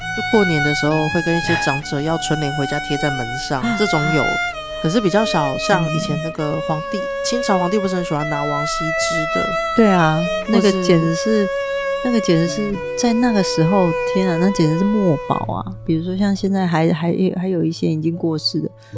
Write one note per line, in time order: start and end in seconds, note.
0.00 0.90 F#5
0.90 1.81 G#5
1.82 3.62 F#5
3.62 4.52 F5
4.52 6.34 D#5
6.38 8.19 C#5
8.19 9.98 E5
9.98 10.44 D#5
10.45 12.72 C#5
12.73 15.45 B4